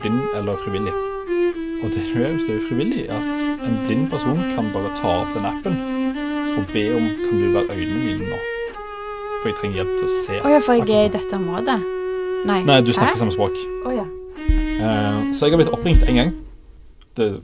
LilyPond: \new Staff \with { instrumentName = "viola" } { \time 4/4 \tempo 4 = 117 gis'4 g'4. f'8 e'4~ | e'2 d'4 c'4 | d'8 c'8 d'2 c'4 | d'4 dis'4 f'4 dis'4 |
ais'4 gis'2 fis'4 | gis'4 fis'2.~ | fis'1 | dis'4 cis'4 ais4 dis'4 | }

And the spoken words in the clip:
blind eller frivillig. Og det du er hvis du er frivillig, er at en blind person kan bare ta opp den appen og be om kan du være øynene mine nå. For jeg trenger hjelp til å se. Å ja, for jeg er i dette området? Nei. Nei, du Hæ? snakker samme språk. Oh ja. uh, så jeg har blitt oppringt én gang. Det,